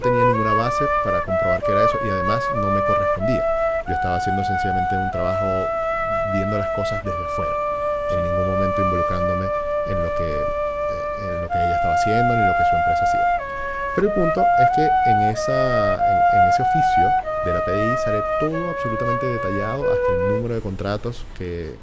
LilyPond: \new Staff \with { instrumentName = "flute" } { \time 4/4 \tempo 4 = 94 b'8 cis''8 d''4 e''8 d''8 cis''4 | d''4 e''4 fis''2 | e''2. d''4~ | d''1~ |
d''2 f''2~ | f''4 cis''4 dis''8 f''8 fis''4 | dis''4 f''4 fis''4 dis''4~ | dis''4 cis''2 b'4 | }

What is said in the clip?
tenía ninguna base para comprobar que era eso y además no me correspondía. Yo estaba haciendo sencillamente un trabajo viendo las cosas desde afuera, en ningún momento involucrándome en lo que, eh, en lo que ella estaba haciendo ni lo que su empresa hacía. Pero el punto es que en, esa, en, ese oficio de la PDI sale todo absolutamente detallado, hasta el número de contratos que,